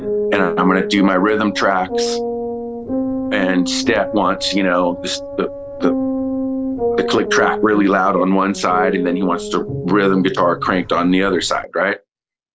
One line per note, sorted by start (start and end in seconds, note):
0.00 0.95 G#3
0.95 1.89 C#4
1.89 2.85 A#3
2.88 3.84 C4
3.86 5.79 C#4
5.79 6.76 C4
6.77 7.24 A#3
7.24 7.71 G#3
7.71 8.67 F#3
8.70 9.67 G#3
9.68 10.65 C#3